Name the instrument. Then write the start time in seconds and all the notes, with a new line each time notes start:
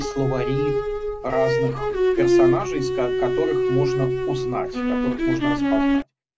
viola
0.00 G#4
1.30 A#4
1.76 G#4
1.94 F#4
2.15 F4
2.61 F#4
4.73 B3
5.18 E4
5.40 D4
5.58 C#4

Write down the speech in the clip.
словари разных персонажей, из которых можно узнать, которых можно распознать.